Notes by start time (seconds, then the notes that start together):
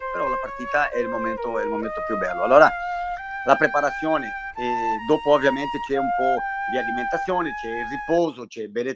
0.00 C5
0.45 C#5
0.91 C5
1.36 A#4
1.81 D#5
2.27 F5
3.17 G5
4.55 A5
4.98 A#5
5.93 F5
6.36 G5
7.28 G#5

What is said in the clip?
Però la partita è il momento, è il momento più bello. Allora, la preparazione e dopo ovviamente c'è un po' di alimentazione, c'è il riposo, c'è bere